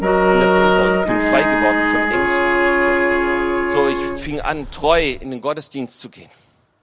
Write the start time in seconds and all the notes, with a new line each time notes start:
0.00 F#3 F#4 A#4 D#5
1.04 G#3 D#4 G#4
2.09 C#3 F4 C#5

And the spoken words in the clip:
in der Seelsorge. Ich bin frei geworden von Ängsten. Ja, so ich fing an, treu in den Gottesdienst zu gehen,